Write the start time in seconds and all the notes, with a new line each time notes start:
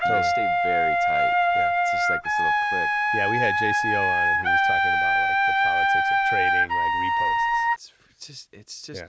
0.00 F5
2.23 G#5
4.43 G5
6.68 A#5